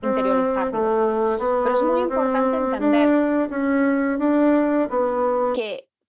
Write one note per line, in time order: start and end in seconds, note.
0.02 0.72 C4
0.72 1.38 A3
1.38 2.08 B3
2.09 2.78 C4
2.79 3.49 D4
3.49 4.19 C#4
4.19 4.88 D4
4.89 5.56 B3